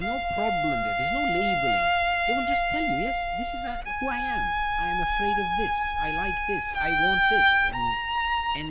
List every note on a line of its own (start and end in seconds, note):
0.00 3.84 F5
3.84 6.74 G#5
6.74 7.71 G5
7.72 8.69 A#5